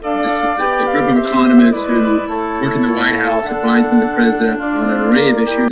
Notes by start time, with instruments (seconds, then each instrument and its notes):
0.00 bassoon D4, clarinet A4, oboe D5, flute F5
0.57 bassoon B3, clarinet G4, flute G5
0.86 flute F5
1.14 bassoon C4, oboe C5, flute E5
1.68 bassoon G#3, clarinet E4, oboe B4, flute D5
2.27 bassoon A3, oboe A4, flute C#5
2.85 bassoon A2
3.42 bassoon D3, clarinet D4, flute F#5
4.57 bassoon D4, oboe F4, flute D5
4.84 bassoon C4
5.14 bassoon A#3
5.45 clarinet E4, oboe G4